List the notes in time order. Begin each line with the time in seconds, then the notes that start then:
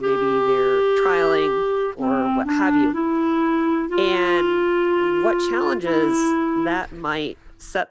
0.00 G4
1.98 C4
2.44 D4
2.93 E4
3.88 F4
5.82 E4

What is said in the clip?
maybe they're trialing or what have you. And what challenges that might set